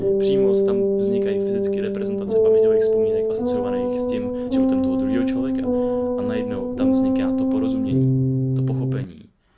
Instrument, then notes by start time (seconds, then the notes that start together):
tuba
0.00 G3
2.27 A3
3.38 B3
4.49 C4
5.63 B3
6.78 C4
7.89 C3